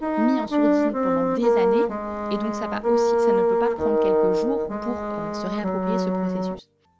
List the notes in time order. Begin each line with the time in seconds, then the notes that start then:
0.00 D#4
0.50 D4
0.92 C4
1.41 A#3
1.88 G#3
2.82 A#3
3.77 D#3
4.68 G#3
5.62 F#3